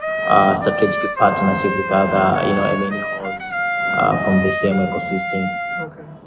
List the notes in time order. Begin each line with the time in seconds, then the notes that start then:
0.00 D#5
0.60 D5
1.16 C5
2.33 C#5
2.90 D#5
3.24 F5
3.39 F#5
3.51 F5
4.10 D#5
4.70 F5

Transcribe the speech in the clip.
a strategic partnership with other you know MNOs from the same ecosystem. Okay.